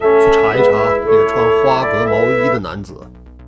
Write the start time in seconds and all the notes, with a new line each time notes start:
0.00 A3 C#4 A4 E5
0.52 G#3 B3 B4
0.76 E4
1.04 A3 A4 C#5
1.81 D5
2.06 B4 E5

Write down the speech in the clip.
去查一查那个穿花格毛衣的男子。